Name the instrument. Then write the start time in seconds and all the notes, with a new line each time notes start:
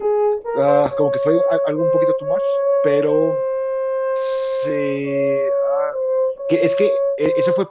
horn
0.00 G#4
0.44 A#4
0.65 C5
0.87 C#5
1.75 C5
2.19 C#5
3.06 C5
5.03 C#5
5.92 C5
6.36 C#5
7.19 C5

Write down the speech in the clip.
uh, como que fue algo un poquito too much, pero se, uh, que es que eh, eso fue